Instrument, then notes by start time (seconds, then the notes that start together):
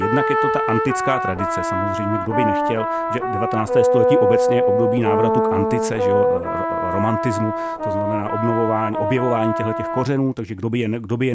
trombone
0.00 A4
0.88 F#4
1.37 E4
2.30 D4
2.76 E4
3.20 F#4
3.66 B3
5.01 A3
5.97 B3
6.42 E4
7.79 D#4
8.25 E4
8.92 D#4
9.15 E4